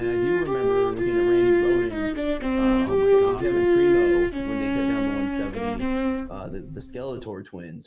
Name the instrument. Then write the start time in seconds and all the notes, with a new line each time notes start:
viola
0.00 F4
0.46 G4
0.97 F4
1.90 D#4
2.16 D4
2.41 C4
2.87 G4
3.39 F4
4.32 C#4
5.55 A#3
5.78 C4